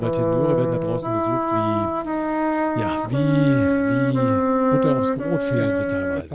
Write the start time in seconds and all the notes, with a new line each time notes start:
0.00 E3
1.01 E4
2.05 D#4
3.12 C#4
4.13 C4
5.17 C#4